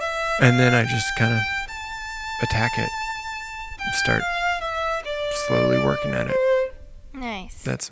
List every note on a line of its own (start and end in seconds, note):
0.00 0.40 E5
0.40 0.82 F5
0.83 1.67 G5
1.68 3.77 A5
3.78 4.19 G5
4.19 4.60 F5
4.60 5.02 E5
5.04 6.27 D5
6.27 6.69 C5